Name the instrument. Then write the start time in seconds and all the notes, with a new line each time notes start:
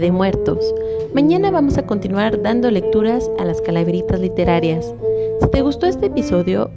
tuba
0.01 F#3
0.26 G#3
0.54 A3
1.13 E3
1.66 F#3
2.24 G#3
2.80 A3
4.41 A#3
5.01 A3
5.55 A#3
5.84 C4
6.11 D4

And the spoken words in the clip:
de Muertos. Mañana vamos a continuar dando lecturas a las calaveritas literarias. Si te gustó este episodio,